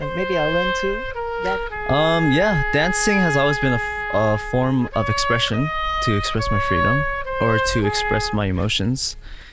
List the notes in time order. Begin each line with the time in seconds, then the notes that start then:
0.00 C5
1.14 A#4
1.70 G#4
4.92 C#5
5.52 D#5
6.37 C#5
7.25 C5
7.82 G#4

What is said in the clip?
and maybe Allen too. Yeah. Um. Yeah, dancing has always been a a form of expression to express my freedom or to express my emotions,